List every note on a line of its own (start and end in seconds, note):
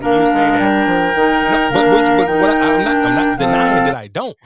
0.00 0.31 A#3
0.00 1.12 D4
0.00 3.37 A#4
0.00 0.58 F5
0.32 0.59 G#3
0.58 0.86 G3
0.58 1.70 G5
0.86 1.14 F3
1.15 1.42 D#3
1.15 1.70 D#4
1.42 1.70 D#4
1.70 2.25 A#3
1.70 2.26 D4
1.70 2.26 F5
2.25 3.37 D#3
2.25 2.81 D#4
2.25 3.37 G5
2.81 3.37 D4
3.37 3.93 F3
3.37 3.93 C4
3.37 3.94 A4
3.37 3.93 F5